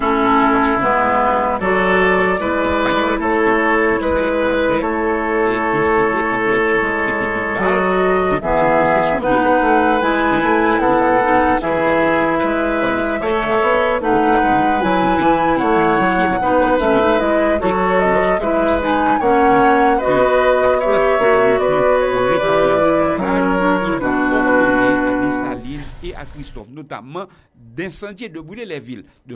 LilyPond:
<<
  \new Staff \with { instrumentName = "flute" } { \time 4/4 \tempo 4 = 75 a'4 b'4 d''2 | cis''4 b'4 cis''2~ | cis''4. dis''4 e''4 fis''8~ | fis''8 gis''4 fis''4 e''4.~ |
e''4. fis''4 gis''4 fis''8~ | fis''4 e''8 dis''8 cis''8 dis''8 e''8 gis''8 | fis''4 dis''4 e''4 d''8 cis''8 | d''4 cis''4 b'2 | }
  \new Staff \with { instrumentName = "oboe" } { \time 4/4 e'2 a'4 b'4 | a'4 b'4 a'2~ | a'2~ a'8 gis'4 b'8~ | b'4. a'4 gis'4 b'8~ |
b'8 cis''4 b'2 cis''8~ | cis''8 b'4. a'4 b'4 | cis''4 b'4 cis''4 b'4~ | b'4 ais'4 fis'2 | }
  \new Staff \with { instrumentName = "clarinet" } { \time 4/4 cis'4 b4 fis'4 e'4~ | e'1~ | e'4. fis'4 b4 dis'8~ | dis'8 e'4. dis'8 e'4.~ |
e'8 a'4 dis'4 e'4.~ | e'8 dis'8 cis'16 dis'16 e'8 fis'4 e'8 dis'8 | cis'4 fis'4 g'8 fis'4. | g'8 e'8 cis'8 d'16 e'16 d'2 | }
  \new Staff \with { instrumentName = "bassoon" } { \time 4/4 a4 gis4 fis4 gis4 | a4 gis4 a2~ | a8 gis4 fis4 e4 b8 | a8 gis8 a8 b4 e4 gis8~ |
gis8 a8 b8 a8 gis8 fis8 e8 a8 | fis8 b8 a8 gis8 fis4 gis4 | ais4 b4. ais8 b4 | e4 fis4 b,2 | }
>>